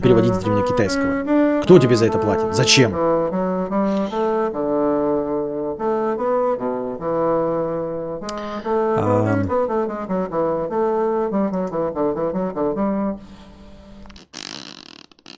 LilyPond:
\new Staff \with { instrumentName = "bassoon" } { \time 4/4 \tempo 4 = 146 fis4 b4 cis'4 d'4 | gis4 a2 e4 | fis4 g4 a4 d4~ | d2 a4 b4 |
b,4 e2. | gis4 a4 b8 cis'8 b8 a8 | gis8 fis8 e4 a4. g8 | fis8 e8 d8 e8 fis8 d8 g4 | }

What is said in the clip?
переводить с древнекитайского? Кто тебе за это платит? Зачем? Um...